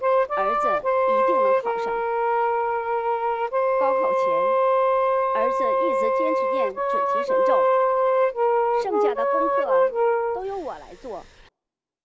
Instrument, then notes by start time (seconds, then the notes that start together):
saxophone
0.00 C5
0.28 D5
0.82 C5
1.62 A#4
3.50 C5
6.74 C#5
7.26 C5
8.32 A#4
8.86 G#4
9.12 C#5
9.66 C5
9.89 A#4